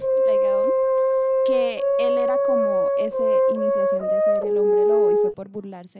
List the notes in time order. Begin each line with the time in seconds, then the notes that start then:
0.00 C5
1.76 C#5
3.11 C5
3.55 C#5
4.00 D#5
4.41 G#4